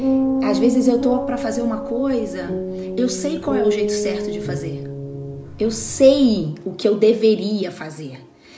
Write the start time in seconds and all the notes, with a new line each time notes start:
0.00 C4
0.99 C#4
2.46 F#3
3.47 G#3
4.44 C#3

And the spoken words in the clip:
Às vezes eu tô para fazer uma coisa, eu sei qual é o jeito certo de fazer. Eu sei o que eu deveria fazer.